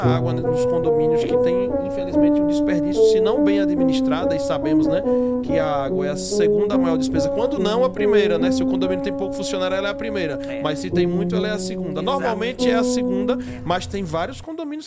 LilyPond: \new Staff \with { instrumentName = "tuba" } { \time 4/4 \tempo 4 = 143 b,4 b4 ais4 b4 | cis'4 d'2 a4 | d'4 c'4 cis'4 dis'8 cis'8 | b4 cis'4 fis4 gis4 |
c'4 cis'4 fis4 gis4 | c'4 cis'2.~ | cis'2 f4 fis4~ | fis2 b2 | }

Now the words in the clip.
água nos condomínios que tem, infelizmente, um desperdício, se não bem administrada, e sabemos, né? Né? Que a água é a segunda maior despesa. Quando não, a primeira, né? Se o condomínio tem pouco funcionário, ela é a primeira. É. Mas se tem muito, ela é a segunda. Exato. Normalmente é a segunda, é. mas tem vários condomínios